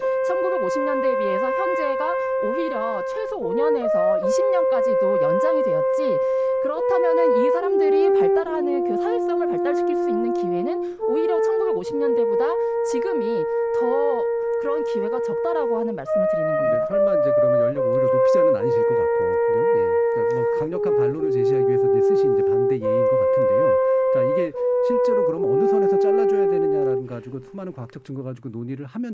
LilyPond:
\new Staff \with { instrumentName = "horn" } { \time 4/4 \tempo 4 = 71 c''1 | ais'8 dis''8 c''2. | b'4 g'4 f'2~ | f'4 a'4 ais'2~ |
ais'2. dis''4 | d''4 c''4 ais'2~ | ais'8 gis'8 g'2 c''4~ | c''4 b'4 g'2 | }